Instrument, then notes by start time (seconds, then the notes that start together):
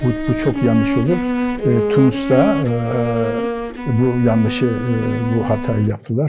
viola
0.00 D#4
0.54 C#4
1.06 B3
1.59 G#3
2.11 C#4
2.66 A#3
3.75 B3